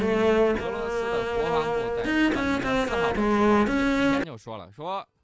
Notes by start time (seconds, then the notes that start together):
0.00 A3
0.59 A#3
2.05 D#4
2.34 C#4
2.63 C4
2.87 A#3
3.15 G#3
3.67 C#4